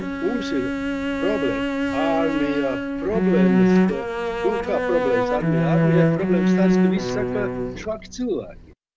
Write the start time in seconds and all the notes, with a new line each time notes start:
0.00 C#4
3.14 F#3
3.89 A#3
4.64 B3
5.41 E3
6.21 F#3
6.97 B2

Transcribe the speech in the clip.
Mums ir problēma armijā, problēmas. Nu, kā problēmas armijā? Armijā ir problēmas tādas, ka visi saka, švaki cilvēki